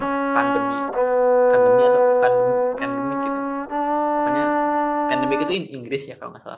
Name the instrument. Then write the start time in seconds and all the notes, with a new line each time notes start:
trombone
0.00 C#4
0.94 B3
2.77 C#4
3.69 D4